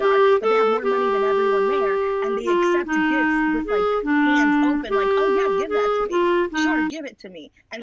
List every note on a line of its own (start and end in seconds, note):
0.00 0.40 G4
0.40 0.81 A4
0.82 2.43 G4
2.43 2.84 F4
2.84 3.64 D#4
3.64 4.02 G#4
4.02 4.83 D4
4.88 5.67 G4
5.67 6.08 G#4
6.09 6.49 F4
6.49 6.90 D#4